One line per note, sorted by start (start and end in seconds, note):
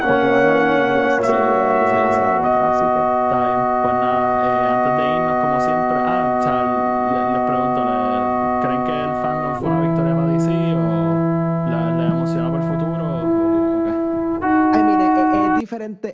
0.00 2.40 A#3
0.00 1.22 C#4
0.00 2.42 C#5
0.00 1.20 F#5
1.22 9.62 F#4
1.22 2.42 E5
2.40 9.60 B3
2.40 15.61 B4
2.40 9.63 D#5
9.62 13.21 E3
9.62 14.41 E4
9.62 15.61 G#5
13.21 14.41 E4
14.41 15.61 D#4
14.41 15.61 F#4